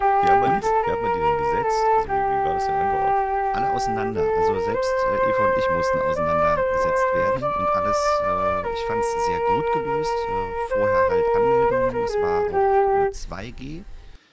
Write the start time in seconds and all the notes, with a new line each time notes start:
0.00 G4
0.62 A4
0.82 A#4
1.63 A4
2.08 G4
4.14 A4
4.53 A#4
4.73 C5
6.15 D5
6.56 C5
7.40 D5
8.63 A#4
10.70 C5
11.09 A#4
11.70 C5
11.93 A#4
12.09 G#4
12.52 G4